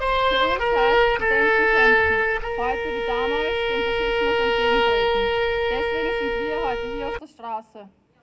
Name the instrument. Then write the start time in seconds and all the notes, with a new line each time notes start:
oboe
0.00 C5
0.59 A#4
1.19 A4
2.42 A#4